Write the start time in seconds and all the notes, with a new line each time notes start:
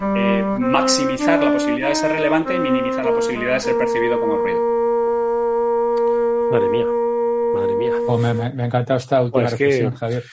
0.00 G3
0.60 C4
1.18 D4
1.81 D#4
2.44 C4
3.02 A#3
3.34 G#3
3.61 A#3